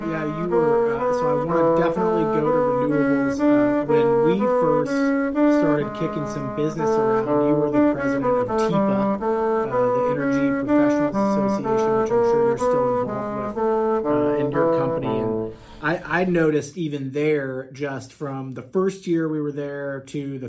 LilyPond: \new Staff \with { instrumentName = "bassoon" } { \time 4/4 \tempo 4 = 124 gis4 ais4 b4 e4 | a4 b4 cis'4 d'4 | ais4 b4 cis'4 d'4 | gis2 a4 d4 |
d'8 cis'8 b8 a8 g4 a4 | b4 cis'4 d'4 g4 | a4 ais4 b4 gis4 | a4 d4 e4 a,4 | }